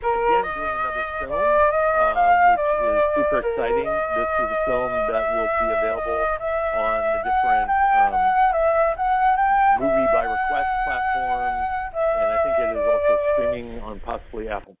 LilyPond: \new Staff \with { instrumentName = "flute" } { \time 4/4 \tempo 4 = 141 ais'4 dis''2 d''4 | dis''4 f''4 d''2 | ais'4 dis''2. | e''2 dis''4 e''4~ |
e''4 fis''4 g''4 fis''4 | e''4 fis''4 g''4 e''4 | fis''1 | e''2 d''2 | }